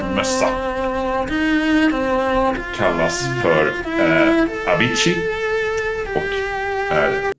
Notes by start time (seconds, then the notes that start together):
0.00 C4
1.28 D#4
1.91 C4
2.56 F4
3.84 E4
4.47 A4
6.06 G4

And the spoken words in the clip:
mössa. Kallas Mm. för eh, Avicii och är